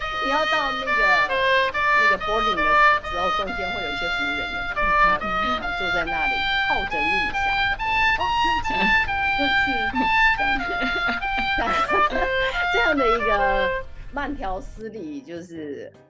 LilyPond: \new Staff \with { instrumentName = "oboe" } { \time 4/4 \tempo 4 = 139 dis''2 d''4 c''4 | d''4 dis''4 d''4 dis''4 | f''2. d''4 | dis''4 f''4 g''2 |
gis''4 g''4 a''4 ais''4 | a''4 g''2 a''4 | g''8 f''4. g''4 e''8 d''8 | c''4 f''4 e''8 d''8 c''4 | }